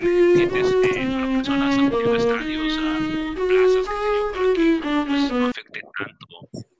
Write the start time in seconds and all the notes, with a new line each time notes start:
0.02 F4
0.49 F#4
0.96 C4
1.44 C#4
1.90 A#3
2.40 D#4
3.36 F#4
3.86 G#4
4.34 F#4
4.56 E4
4.83 D4
5.06 C#4
5.29 B3